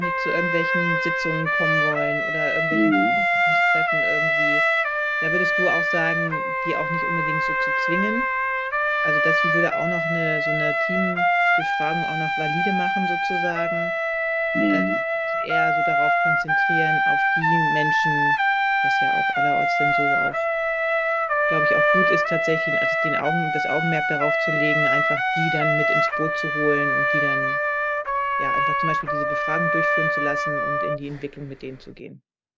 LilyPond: \new Staff \with { instrumentName = "trumpet" } { \time 4/4 \tempo 4 = 62 c''4. d''8 e''4 f''4 | e''4 d''4. c''4.~ | c''4 d''4 e''4. f''8 | g''2 e''2 |
f''4 g''4 a''4 g''4 | f''4 e''4 d''4 e''4 | fis''4 e''4 fis''8 e''8 d''4~ | d''4 cis''4 d''2 | }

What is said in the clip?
nicht zu irgendwelchen Sitzungen kommen wollen oder irgendwelchen mhm. Treffen irgendwie, da würdest du auch sagen, die auch nicht unbedingt so zu zwingen. Also das würde auch noch eine so eine Teambefragung auch noch valide machen sozusagen. Äh, mhm. Äh, eher so darauf konzentrieren auf die Menschen, was ja auch allerorts denn so auch, glaube ich, auch gut ist, tatsächlich, also den Augen, das Augenmerk darauf zu legen, einfach die dann mit ins Boot zu holen und die dann, ja, einfach zum Beispiel diese Befragung durchführen zu lassen und in die Entwicklung mit denen zu gehen.